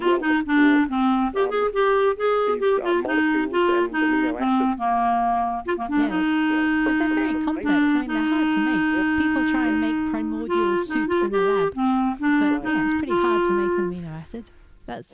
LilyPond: \new Staff \with { instrumentName = "clarinet" } { \time 4/4 \tempo 4 = 138 f'8 dis'8 d'4 c'4 g'8 gis'8 | g'4 gis'4 g'8 f'8 dis'4 | f'4 dis'4 c'4 ais4~ | ais4 f'16 ais16 d'8 dis'2~ |
dis'4. d'4 dis'4.~ | dis'1 | f'4 dis'8 f'8 g'4 c'4 | d'4 dis'4 f'2 | }